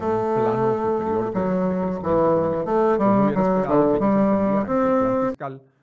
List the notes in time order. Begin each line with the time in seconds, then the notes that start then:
0.00 A3
1.33 F#3
2.02 E3
2.65 A3
2.98 G3
3.34 F#3
3.67 D3
3.99 G3
4.66 C4